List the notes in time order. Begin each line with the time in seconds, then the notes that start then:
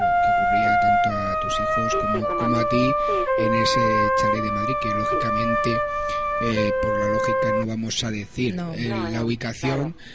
0.00 F5
1.09 D#5
2.20 D5
3.26 C5
4.34 D5
6.55 C5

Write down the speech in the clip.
ocurría tanto a tus hijos como, como a ti en ese chalet de Madrid, que lógicamente eh, por la lógica no vamos a decir eh, la ubicación